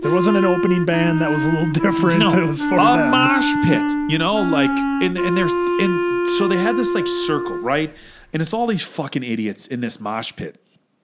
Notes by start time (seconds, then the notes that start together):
0.00 F4
0.88 D#4
1.75 E4
2.56 D4
4.31 C#4
5.14 F4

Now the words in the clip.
there wasn't an opening band that was a little different. No, it was for a them. mosh pit. You know, like and and there's and so they had this like circle, right? And it's all these fucking idiots in this mosh pit,